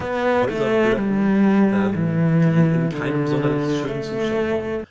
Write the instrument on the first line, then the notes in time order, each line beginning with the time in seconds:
cello
0.00 B3
0.48 A3
0.96 G3
1.95 E3
2.91 D3
3.87 A3